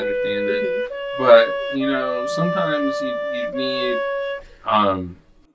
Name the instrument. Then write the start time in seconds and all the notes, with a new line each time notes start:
clarinet
0.00 B4
0.89 C#5
1.79 D5
3.52 C#5